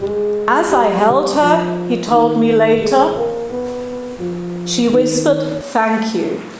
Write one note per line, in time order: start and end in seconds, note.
0.00 0.68 G#3
0.68 1.37 G3
1.41 2.06 F3
2.06 2.76 D#3
2.80 3.15 G#3
3.16 3.50 A#3
3.50 4.18 B3
4.18 4.88 F3
4.88 5.58 D#3